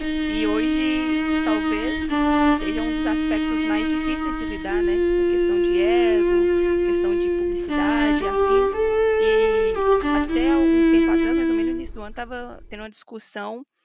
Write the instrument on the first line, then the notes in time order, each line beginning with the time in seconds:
viola
0.00 D#4
2.09 D4
2.59 D#4
4.68 F4
7.68 D4
8.20 G4
8.73 A4
9.75 G4
10.02 D4
10.28 E4